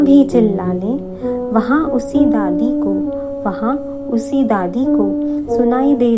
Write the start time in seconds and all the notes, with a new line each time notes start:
0.00 F#3
0.31 F3
0.64 F#3
1.21 B3
1.83 C#4
2.15 D4
3.03 C#4
4.83 D4
5.47 A#3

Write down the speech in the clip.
भी चिल्ला लें, वहाँ उसी दादी को, वहाँ उसी दादी को सुनाई दे